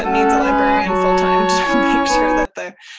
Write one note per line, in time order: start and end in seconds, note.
0.00 0.41 A3
0.00 0.84 C#4
0.00 0.41 A4
0.00 0.43 F#5
0.41 0.84 G#3
0.41 0.82 B4
0.41 0.86 G#5
0.84 1.65 F#3
0.84 1.65 F#4
0.84 2.45 C#5
0.84 1.66 A5
1.65 2.07 C#4
1.65 2.05 E4
1.65 2.45 G#5
2.07 2.45 B3
2.07 2.45 D#4